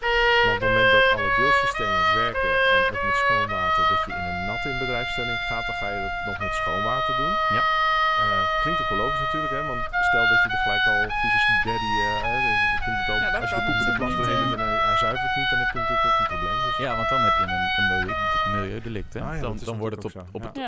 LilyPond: \new Staff \with { instrumentName = "oboe" } { \time 4/4 \tempo 4 = 103 ais'4 c''4 cis''4 dis''4 | c''4 cis''4 dis''4 f''4~ | f''2. dis''4~ | dis''1~ |
dis''4 f''4 fis''4 gis''4 | ais''4 gis''4 fis''4 f''4 | dis''4 e''4 fis''4 e''4 | dis''4 e''4 fis''4 dis''4 | }